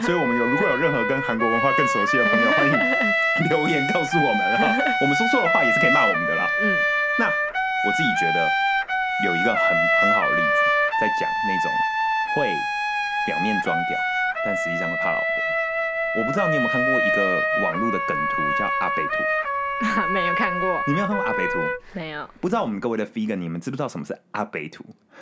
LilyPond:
\new Staff \with { instrumentName = "trumpet" } { \time 4/4 \tempo 4 = 88 b'2 cis''4 d''4 | e''4 fis''4 g''4 fis''4 | e''4 d''2 fis''4 | g''4 fis''4 e''4 d''4 |
a''2 gis''2 | fis''4 e''2. | dis''2 cis''2 | dis''8 cis''2~ cis''8 b'4 | }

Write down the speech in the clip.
所以，我们有如果有任何跟韩国文化更熟悉的朋友，欢迎 留言告诉我们哈。我们说错的话也是可以骂我们的啦。嗯，那我自己觉得有一个很很好的例子，在讲那种会表面装屌，但实际上会怕老婆的。我不知道你有没有看过一个网络的梗图，叫阿北图。没有看过，你没有看过阿北图？没有。不知道我们各位的 figure，你们知不知道什么是阿北图？